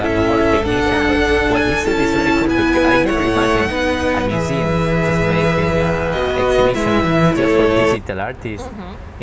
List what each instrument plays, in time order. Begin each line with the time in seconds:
0.00 cello C#4, viola E4, violin A4 E5
0.64 cello D4, viola D4, violin F#5
1.55 violin G#5
1.84 cello C#4, viola E4, violin A5
2.46 cello B3, violin B4 G#5
3.06 cello A3, violin C#5 F#5
3.66 cello B3, viola D#4, violin B4
4.29 cello E3, viola G#4, violin E5
6.11 cello B3, viola F#4, violin D#5
6.73 cello G#3, viola E4, violin E5
7.04 cello E3
7.34 cello A3, violin A4 C#5